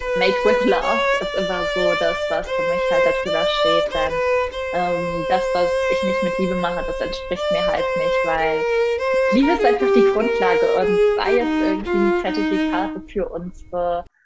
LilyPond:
\new Staff \with { instrumentName = "violin" } { \time 4/4 \tempo 4 = 147 b'2 cis''4 d''4~ | d''2 c''2 | d''4. c''8 b'4 c''4~ | c''1~ |
c''2 d''4 c''4~ | c''8 ais'4. c''4 ais'8 gis'8 | g'4 ais'4. gis'4 g'8 | dis'4 f'4 dis'2 | }